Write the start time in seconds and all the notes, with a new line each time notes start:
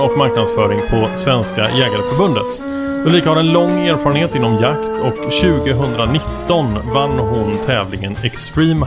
0.00 A#3
0.90 F#3
1.69 B3
2.58 C#4
3.44 D4
4.29 A3
5.15 D3
6.03 G#3
6.85 A3